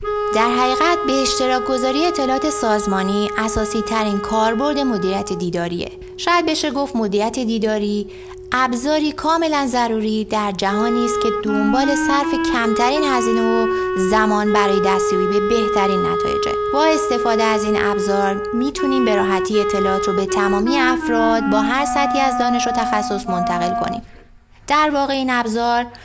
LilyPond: \new Staff \with { instrumentName = "clarinet" } { \time 4/4 \tempo 4 = 80 gis'1~ | gis'2.~ gis'16 fis'8.~ | fis'1~ | fis'2~ fis'16 gis'4 cis'8 dis'16~ |
dis'16 e'8 gis'8 fis'2 gis'8.~ | gis'1~ | gis'4 fis'4 gis'4 fis'8 e'8 | dis'8 cis'8 b2 ais4 | }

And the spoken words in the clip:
در حقیقت به اشتراک گذاری اطلاعات سازمانی اساسی ترین کاربرد مدیریت دیداریه. شاید بشه گفت مدیریت دیداری ابزاری کاملا ضروری در جهانی است که دنبال صرف کمترین هزینه و زمان برای دستیابی به بهترین نتایجه با استفاده از این ابزار می‌تونیم به راحتی اطلاعات رو به تمامی افراد با هر سطحی از دانش و تخصص منتقل کنیم در واقع این ابزار